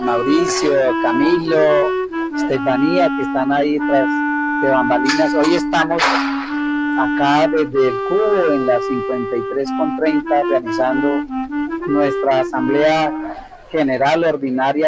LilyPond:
\new Staff \with { instrumentName = "clarinet" } { \time 4/4 \tempo 4 = 144 fis'2 e'4. fis'16 g'16 | fis'4 e'8 d'8 cis'2~ | cis'4 d'2.~ | d'2~ d'8 cis'4 d'8~ |
d'2~ d'8 g'4.~ | g'2. c'4 | d'8 e'8 f'8 e'8 d'4 c'8 d'8 | e'16 f'16 g'4 f'8 dis'2 | }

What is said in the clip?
Mauricio, Camilo, Estefanía, que están ahí tras de bambalinas. Hoy estamos acá desde el Cubo en la 53 con 30 realizando nuestra asamblea general ordinaria